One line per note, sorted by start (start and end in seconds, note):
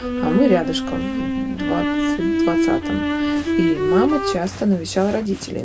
0.00 0.61 B3
0.61 1.55 C4
1.58 2.19 D4
2.19 2.81 E4
2.82 3.44 D4
3.45 3.75 E4
3.75 4.07 F#4
4.09 4.37 G4